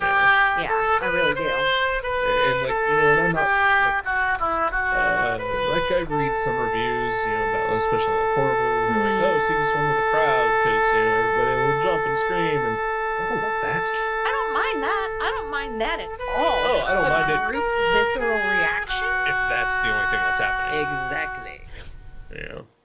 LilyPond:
\new Staff \with { instrumentName = "oboe" } { \time 4/4 \tempo 4 = 89 g'4 a'8 b'8 c''4 b'4 | a'4 g'4 fis'8 e'8 fis'4 | b'4 a'2.~ | a'1~ |
a'1~ | a'1 | b'4 fis'4 ais'4 gis'4 | fis'1 | }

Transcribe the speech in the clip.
Yeah. Yeah, I really do. and like you know, and I'm not like uh like I read some reviews, you know, about especially like horror movies, and they're like, oh, see this one with a crowd because you know everybody will jump and scream, and it's like, I don't want that. I don't mind that. I don't mind that at all. Oh, I don't A mind it. Group visceral reaction. If that's the only thing that's happening, Exactly. know,